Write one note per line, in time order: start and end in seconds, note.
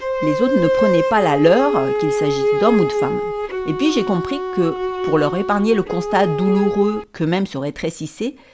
0.00 1.14 C5
1.14 3.49 G#4
3.51 5.86 F#4
5.86 7.04 G#4